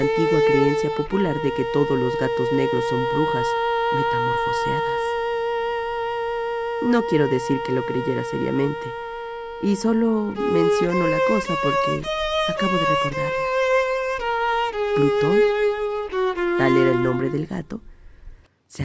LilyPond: \new Staff \with { instrumentName = "violin" } { \time 4/4 \tempo 4 = 110 a'2 ais'2~ | ais'1~ | ais'1~ | ais'1~ |
ais'2. gis'4 | c''4 cis''4 dis''4 cis''4 | c''2 ais'4 gis'4~ | gis'4. fis'8 f'2 | }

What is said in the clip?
antigua creencia popular de que todos los gatos negros son brujas metamorfoseadas. No quiero decir que lo creyera seriamente, y solo menciono la cosa porque acabo de recordarla. Plutón, tal era el nombre del gato, se